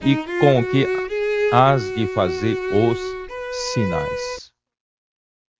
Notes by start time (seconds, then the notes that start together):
0.01 D#4
0.27 F4
0.55 F#4
1.08 G#4
1.64 F#4
3.29 B4